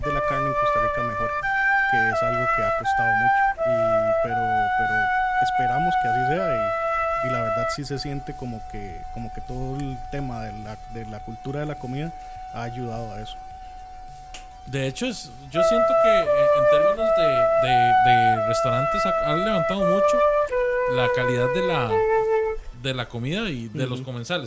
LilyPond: \new Staff \with { instrumentName = "flute" } { \time 4/4 \tempo 4 = 85 d''2 g''4 e''4 | g''4 e''4 fis''2~ | fis''4 e''2 fis''4~ | fis''1~ |
fis''1~ | fis''2 e''4 d''4 | e''4 fis''4 e''2 | d''4 b'2 a'4 | }